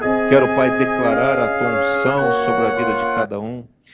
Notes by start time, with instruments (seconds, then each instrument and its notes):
0.00 tuba C4, trombone G#4, horn D#5, trumpet G#5
1.10 tuba C#4, trumpet F5
1.64 horn C#5
2.17 tuba A#3, trombone F#4, trumpet F#5
2.75 trombone F4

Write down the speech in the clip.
Quero, Pai, declarar a tua unção sobre a vida de cada um.